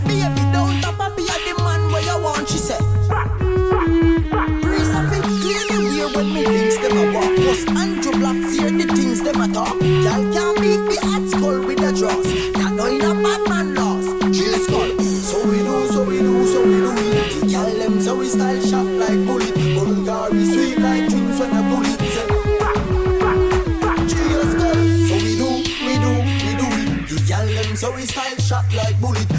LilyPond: \new Staff \with { instrumentName = "viola" } { \time 4/4 \tempo 4 = 71 cis'4 gis'2. | fis'8 e'8 dis'4 gis'4. a'8 | gis'8 fis'8 e'2~ e'8 fis'8 | gis'4 fis'2 gis'4 |
fis'2 gis'4 fis'4 | gis'8 fis'2.~ fis'8 | e'8 dis'8 cis'4 gis'4 fis'4 | e'2~ e'8 d'8 cis'4 | }